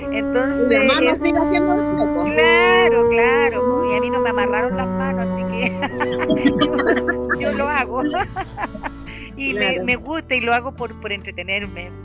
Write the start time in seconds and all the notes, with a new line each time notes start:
0.00 C#4
1.18 D4
2.34 A#3
3.51 B3
4.68 F#3
5.88 B2